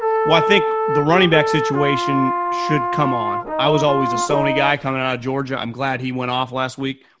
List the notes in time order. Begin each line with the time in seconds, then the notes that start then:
0.00 A4
1.09 G4
1.32 A4
1.74 F4
3.47 D#4
3.87 F4
4.31 D#4